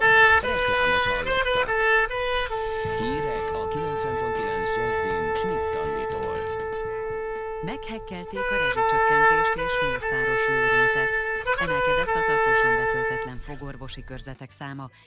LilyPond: \new Staff \with { instrumentName = "oboe" } { \time 4/4 \tempo 4 = 144 a'4 b'2 c''8 b'8 | a'4 b'4 a'2~ | a'1~ | a'1~ |
a'1 | b'4 a'2 b'4 | a'2.~ a'8 b'16 cis''16 | b'4 a'2. | }